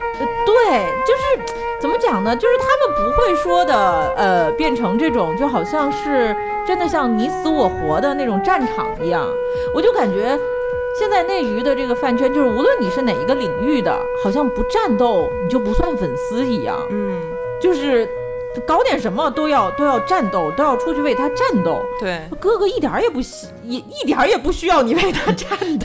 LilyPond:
\new Staff \with { instrumentName = "flute" } { \time 4/4 \tempo 4 = 87 ais'4 c''4 ais'4. c''8 | d''4 c''4 ais'2 | gis'2 fis'2 | g'8 a'8 b'2.~ |
b'1~ | b'1~ | b'1 | cis''2 b'2 | }